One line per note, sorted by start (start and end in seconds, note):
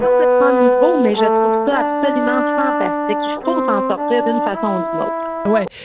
0.00 1.13 B3
1.14 1.70 A3
1.71 3.41 D4
3.41 3.96 C4
3.96 4.52 D4
4.52 5.65 E4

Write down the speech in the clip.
c'est complètement nouveau, mais je trouve ça absolument fantastique. Il faut s'en sortir d'une façon ou d'une autre. Ouais.